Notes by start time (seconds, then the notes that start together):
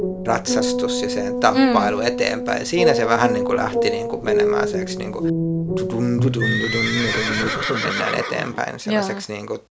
0.00 F#3
0.47 B3
2.76 A#3
3.22 B3
3.73 A#3
4.25 G#3
4.71 F#3
5.19 E3
5.68 F#3
6.16 B2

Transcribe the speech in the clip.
ratsastus ja sen tappailu mm. eteenpäin. Siinä se vähän niin kuin lähti niin kuin menemään seksi niin kuin dun, dun, dun, dun, dun, mennään eteenpäin sellaiseksi niin kuin